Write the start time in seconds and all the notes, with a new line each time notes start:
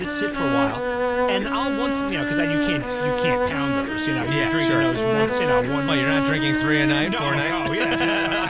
0.03 D4
0.34 C#4
0.70 B3
1.43 C#4
2.12 D4
2.81 B3
3.51 C#4
3.87 D#4
4.25 E4
4.95 A3
5.28 B3
5.67 C#4
6.34 D#4
7.04 E4